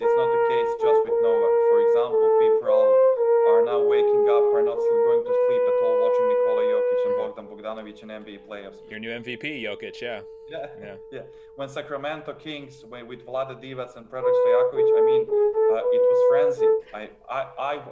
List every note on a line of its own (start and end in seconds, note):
0.01 0.79 A#4
0.79 1.06 A4
1.08 2.09 A#4
2.09 2.62 A4
2.65 3.16 C5
3.16 3.67 A#4
3.67 4.73 G#4
4.74 5.25 A#4
5.25 7.35 B4
7.36 14.20 A4
14.21 14.73 B4
14.74 15.27 A4
15.28 15.53 G#4
15.53 15.79 A4
15.80 16.57 B4
16.57 16.83 A4